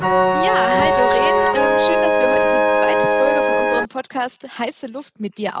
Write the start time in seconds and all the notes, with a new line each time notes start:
0.00 F#3 F#4 C#5 A#5
0.78 G#3
1.52 D#4 C5 G#5